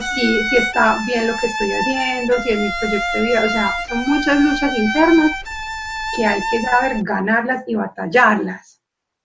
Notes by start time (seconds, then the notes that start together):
0.00 F#5
0.73 A5
2.31 F5
3.87 G5
5.45 A5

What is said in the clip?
Si, si está bien lo que estoy haciendo, si es mi proyecto de vida, o sea, son muchas luchas internas que hay que saber ganarlas y batallarlas.